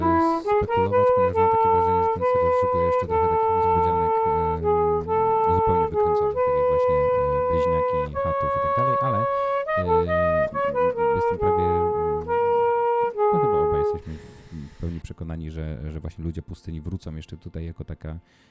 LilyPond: \new Staff \with { instrumentName = "saxophone" } { \time 4/4 \tempo 4 = 137 e'4 gis'8 ais'8 b'4 a'4~ | a'4 b'2 a'4~ | a'2~ a'8 gis'4 a'8~ | a'4. gis'4 b'4.~ |
b'2~ b'8 cis''4.~ | cis''2 dis''8 a'8 dis''4 | cis''8 b'8 ais'4 gis'2 | ais'2 gis'2 | }